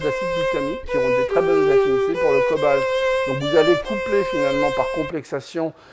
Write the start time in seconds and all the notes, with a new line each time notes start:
0.00 C5
0.87 B4
1.29 G4
2.14 B4
2.55 C5
3.40 D5
3.84 C5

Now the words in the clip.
d'acide glutamique qui ont des très bonnes affinités pour le cobalt. Donc vous allez coupler finalement par complexation,